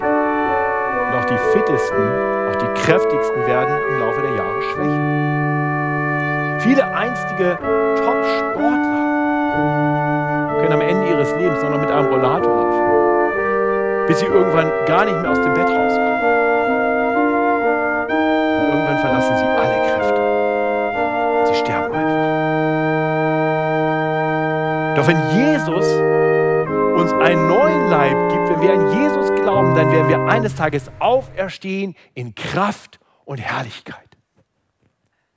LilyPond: <<
  \new Staff \with { instrumentName = "trumpet" } { \time 4/4 \tempo 4 = 63 d''2. cis''4~ | cis''4 d''2. | e''4 fis''2 e''4~ | e''4 d''2 e''4 |
f''2. g''4~ | g''4 f''2 g''4~ | g''2. dis''4 | c''2 b'4 c''4 | }
  \new Staff \with { instrumentName = "horn" } { \time 4/4 a'4 b'2 a'4~ | a'1~ | a'1~ | a'8 g'8 f'4 ais'2 |
a'4 ais'2. | c''2 ais'2~ | ais'2. g'4 | dis'4 gis'4 g'2 | }
  \new Staff \with { instrumentName = "trombone" } { \time 4/4 fis'2 e'4. fis'8 | g'4 fis'2. | cis'4 d'2. | cis'4 d'4 g'2 |
f'8 dis'8 d'8 dis'8 f'8 d'8 dis'4~ | dis'2 d'4 dis'4~ | dis'2. ais4 | c'4 d'2 dis'4 | }
  \new Staff \with { instrumentName = "tuba" } { \time 4/4 d'8 cis'8 b8 a8 g4 a4~ | a4 d2 fis4 | a4 d'4 d4 a4~ | a4 ais8 a8 g4 cis'4 |
c'4 ais8 c'8 d'8 ais8 dis'8 d'8 | c'8 ais8 gis4 ais4 dis4~ | dis1 | gis8 g8 f4 g4 c4 | }
>>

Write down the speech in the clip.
Und auch die fittesten, auch die kräftigsten werden im Laufe der Jahre schwächer. Viele einstige Top-Sportler können am Ende ihres Lebens nur noch mit einem Rollator laufen, bis sie irgendwann gar nicht mehr aus dem Bett rauskommen. Und irgendwann verlassen sie alle Kräfte und sie sterben einfach. Doch wenn Jesus uns einen neuen Leib gibt, wenn wir an Jesus glauben, dann werden wir eines Tages auferstehen in Kraft und Herrlichkeit.